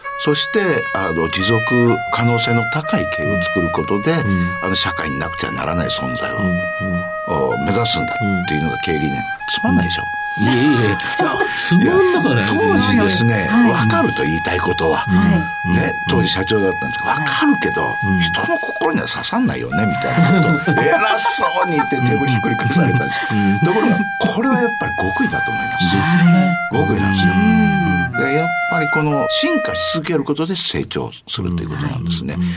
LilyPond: \new Staff \with { instrumentName = "trumpet" } { \time 4/4 \tempo 4 = 64 cis''4. dis''8 f''4 dis''4 | cis''2 dis''2 | f''4 g''4 gis''2~ | gis''1~ |
gis''1~ | gis''4 f''4 g''2~ | g''2 gis''4 g''4 | f''8 g''16 gis''16 g''4 f''4 dis''4 | }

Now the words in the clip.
そして、あの、持続可能性の高い経営を作ることで、うん、あの、社会になくてはならない存在を、うんうん、目指すんだっていうのが経営理念。つまんないでしょ。いやいやいや、つまんなか当時ですね、わ、かると言いたいことは、ね、当時社長だったんですけど、わかるけど、人の心には刺さんないよね、みたいなこと、 偉そうに言って手振りひっくり返されたんです。ところが、これはやっぱり極意だと思います。ですよね。極意なんですよ。でやっぱりこの進化し続けることで成長するということなんですね。